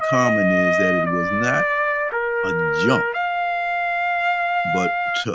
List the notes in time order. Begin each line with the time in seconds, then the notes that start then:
0.00 D#5
1.05 D5
2.12 A#4
3.13 F5